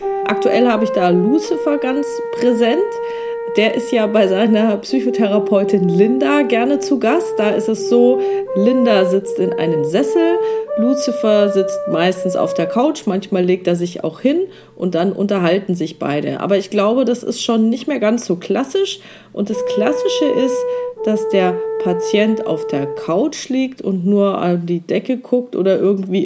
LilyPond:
\new Staff \with { instrumentName = "horn" } { \time 4/4 \tempo 4 = 83 g'4 c''8 gis'8 ais'2~ | ais'2~ ais'8. g'4~ g'16~ | g'4.~ g'16 a'4 g'4 c''16~ | c''8. ais'4 a'4 d''4~ d''16~ |
d''8. cis''4 a'2~ a'16~ | a'1~ | a'2. b'4~ | b'4 a'2. | }